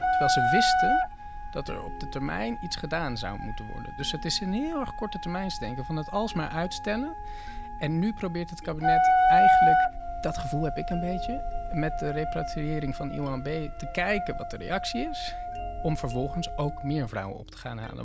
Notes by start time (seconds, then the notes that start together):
0.00 F#5
1.02 G#5
8.81 F#5
9.85 F5